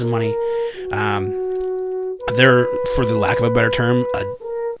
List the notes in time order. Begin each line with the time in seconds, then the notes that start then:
0.00 A#4
0.74 F#4
2.19 B4
4.40 A#4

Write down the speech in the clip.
of money. Um, they're, for the lack of a better term, a